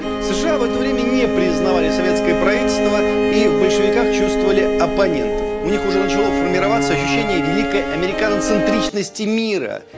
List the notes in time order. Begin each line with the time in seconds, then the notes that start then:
0.00 G#3 C4 G#4 D#5
5.69 C#4 F5
6.49 C#3
7.31 C#4
8.10 C4 D#4 D#5